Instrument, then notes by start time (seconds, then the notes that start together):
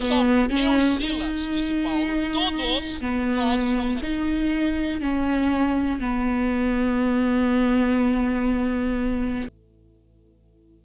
viola
0.00 B3
0.49 C#4
1.02 D#4
3.00 B3
4.02 D#4
5.00 C#4
6.00 B3